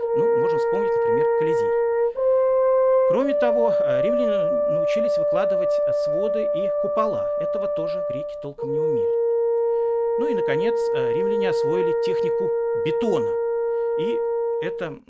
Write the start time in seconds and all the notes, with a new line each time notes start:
0.00 A#4
2.15 C5
3.20 D5
8.58 A#4